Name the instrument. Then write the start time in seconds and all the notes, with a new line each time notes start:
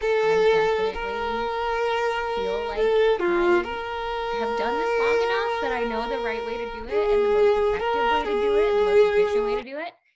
violin
0.01 A4
0.93 A#4
2.75 A4
3.19 F4
3.63 A#4
6.89 G#4
7.79 A#4
8.24 G#4